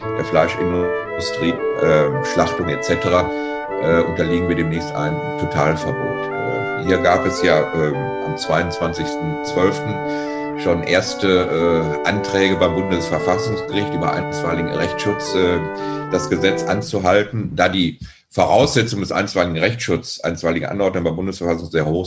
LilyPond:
<<
  \new Staff \with { instrumentName = "trumpet" } { \time 4/4 \tempo 4 = 114 cis''4. d''8 e''4 cis''4 | d''4 e''4 fis''4 e''4~ | e''4 fis''2 d''4 | f''4 e''4 fis''4 g''4~ |
g''4 fis''2~ fis''8 e''8 | fis''1 | e''2 fis''2 | d''4 b'4 a'4 g'4 | }
  \new Staff \with { instrumentName = "horn" } { \time 4/4 a'2 b'4 a'4~ | a'8 gis'8 a'2 b'4 | a'2. g'4~ | g'2 a'4 g'4 |
a'1~ | a'4 cis''4 fis'4 b'4~ | b'4 a'2.~ | a'4. g'4 fis'8 e'4 | }
  \new Staff \with { instrumentName = "trombone" } { \time 4/4 e'1 | d'4 e'4 d'2 | cis'4 d'2.~ | d'4 c'2 d'4 |
e'4 d'2.~ | d'4 cis'4 d'2~ | d'4 cis'4 d'2~ | d'2~ d'8 c'8 b4 | }
  \new Staff \with { instrumentName = "tuba" } { \time 4/4 a,4 a4 gis4 a4 | b4 cis'4 d'4 g4 | a4 d2 b4~ | b4 c'4 a4 b4 |
cis'4 d'4 d4 d'4~ | d'8 cis'8 b8 ais8 b8 a8 g8 fis8 | g8 e8 a4 d2 | fis4 g4 d4 e4 | }
>>